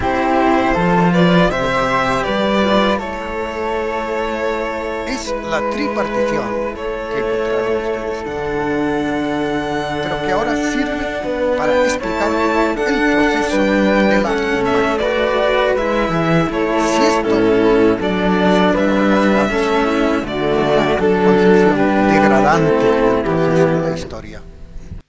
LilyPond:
<<
  \new Staff \with { instrumentName = "violin" } { \time 4/4 \tempo 4 = 80 c''4. d''8 e''4 d''4 | cis''2. b'4~ | b'4 cis''2 fis''4~ | fis''2.~ fis''8 g''8 |
a''4 fis''4 g''4 fis''8 e''8 | d''4 e''4 cis''4 a'4 | d''4 e''2 d''4 | a'4 b'4 a'4 g'4 | }
  \new Staff \with { instrumentName = "flute" } { \time 4/4 g'4 a'8 b'8 c''4 b'4 | a'2. b'4~ | b'4 a'2.~ | a'2. b'4 |
cis''4 a'4 b'4 a'4 | b'4. gis'8 a'4 e'4 | a'4 b'4 a'8 e'8 fis'4 | a'4 g'4 e'2 | }
  \new Staff \with { instrumentName = "cello" } { \time 4/4 e'4 f'4 g'4. f'8 | e'1~ | e'2. d'4~ | d'1 |
e'4 d'2 cis'4 | fis'4 e'2 cis'4 | d'2 cis'4 a4 | d'2 c'4 b4 | }
  \new Staff \with { instrumentName = "cello" } { \time 4/4 c'4 f4 c4 g4 | a2. gis4~ | gis4 a2 d4~ | d2 d'4 b4 |
a4 d'4 g4 a4~ | a4 gis8 e8 a4 a,4 | fis4 g4 a4 d4 | fis4 g4 a4 e4 | }
>>